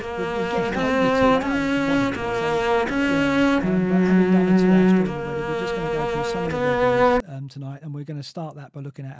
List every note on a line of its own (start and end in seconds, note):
0.00 0.72 A#3
0.74 1.41 C4
1.41 2.13 C#4
2.15 2.87 A#3
2.89 3.61 C#4
3.62 5.05 F#3
5.05 6.50 A#3
6.50 7.20 B3